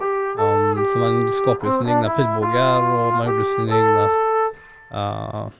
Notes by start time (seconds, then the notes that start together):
0.00 G4
0.37 A4
0.76 G4
1.63 C4
1.85 D4
2.05 E4
2.42 F4
3.26 G4
3.70 A4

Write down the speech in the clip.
Um, så man skapade sina egna pilbågar och man gjorde sina egna, uh,